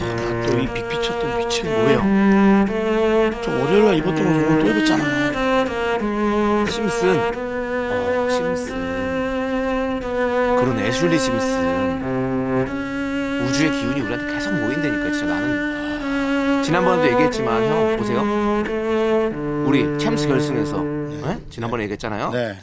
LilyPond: \new Staff \with { instrumentName = "cello" } { \time 4/4 \tempo 4 = 90 ais,4 ais4. a8 g4 | a4 ais4 dis4 dis'8 d'8 | c'8 ais8 gis4 ais4 b4~ | b4 c'2 b4 |
c'2 c4 cis'4~ | cis'4 d'2. | cis'4 b4 a4 gis4 | a4 d2. | }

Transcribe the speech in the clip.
나 또 이 big picture 때문에 미치겠네. 왜요? 저 월요일 날 입었던 옷을 오늘 또 입었잖아요. 심슨. 어, 심슨. 그런 애슐리 심슨. 우주의 기운이 우리한테 계속 모인다니까 진짜 나는 지난번에도 얘기했지만 형 보세요. 우리 챔스 결승에서 예? 지난번에 얘기했잖아요. 네.